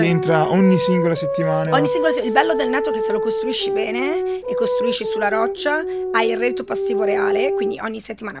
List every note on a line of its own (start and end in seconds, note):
0.01 0.56 F#4
0.56 1.12 B4
1.13 1.66 C#5
1.66 2.20 B4
2.20 3.59 A4
3.59 3.85 G4
3.85 4.41 F#4
4.42 4.98 B4
5.01 5.27 A4
5.27 5.55 G4
5.56 6.66 F#4
6.66 7.76 G4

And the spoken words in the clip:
ti entra ogni singola settimana. Ogni singola il bello del network è che se lo costruisci bene e costruisci sulla roccia hai il reddito passivo reale, quindi ogni settimana.